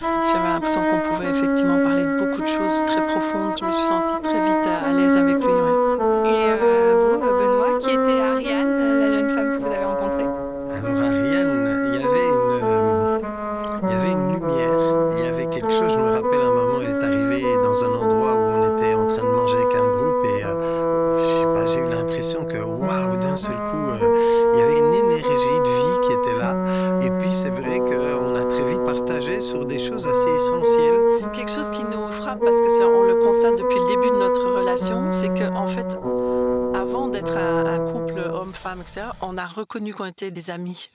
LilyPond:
\new Staff \with { instrumentName = "bassoon" } { \time 4/4 \tempo 4 = 50 e'8 dis'8 cis'4 dis'4 e'8 dis'8 | cis'8 b8 a8 ais8 b8 c'8 cis'4 | cis4 cis'4 b8 a8 gis8 fis8 | e4 a8 b8 cis'8 b8 a4 |
b4 e2 fis8 gis8 | ais4 b4 fis4 b,4~ | b,4 b8 ais8 gis4 ais4 | b4 fis4 b,4 e4 | }